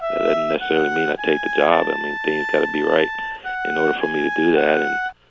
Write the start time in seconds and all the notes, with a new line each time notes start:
0.00 E5
0.59 F#5
1.16 G#5
1.70 A5
3.43 F#5
3.99 G#5
4.54 F#5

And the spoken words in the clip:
That doesn't necessarily mean I take the job. I mean things got to be right in order for me to do that, and